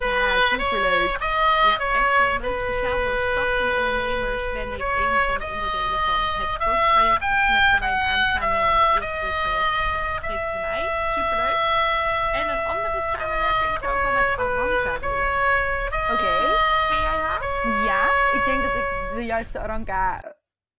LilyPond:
\new Staff \with { instrumentName = "oboe" } { \time 4/4 \tempo 4 = 100 b'4 cis''4 dis''4 cis''4 | b'1 | cis''4 dis''2 e''4 | g''4 fis''4 e''4 dis''4~ |
dis''4 e''2.~ | e''2 dis''4 cis''4 | b'4 cis''4. dis''4.~ | dis''4 cis''2. | }